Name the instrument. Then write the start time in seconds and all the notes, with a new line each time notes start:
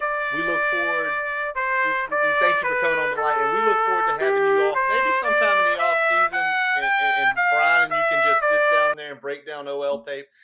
trumpet
0.00 D5
1.55 C5
2.11 D5
2.63 B4
3.16 A4
4.20 G4
4.74 C5
5.23 D5
5.78 E5
6.32 F#5
6.81 G5
7.36 F5
7.89 E5
8.41 D5